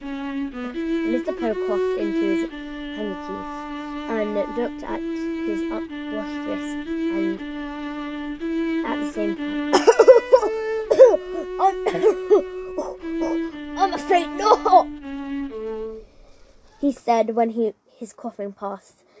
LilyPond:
\new Staff \with { instrumentName = "viola" } { \time 4/4 \tempo 4 = 120 cis'4 b8 e'4 fis'16 e'16 fis'4 | e'4 d'2.~ | d'4.~ d'16 e'2 d'16~ | d'4.~ d'16 e'4 d'4~ d'16~ |
d'8. e'4 d'8 e'8 d'4 b'16~ | b'8. a'4 fis'2~ fis'16~ | fis'2 e'4 d'4~ | d'2 cis'4 a4 | }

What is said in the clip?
Mr. Poe coughed into his handkerchief and looked at his washed wrist and at the same time. I'm, I'm afraid not, he said when he his coughing passed.